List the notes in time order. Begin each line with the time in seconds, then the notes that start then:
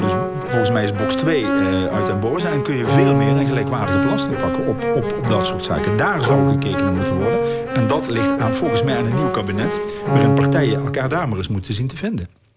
0.00 F#3
0.46 B3
0.95 C4
1.42 C#4
1.90 F#3
2.38 G#3
2.86 C#3
3.83 C#4
4.34 C4
4.78 A#3
5.01 G#3
5.27 F#3
5.76 G#3
6.26 C#3
6.71 C#4
6.97 C4
7.20 A#3
7.66 C4
8.15 C#4
8.40 C4
8.63 A#3
8.88 G#3
9.12 F#3
9.61 G#3
10.06 C#3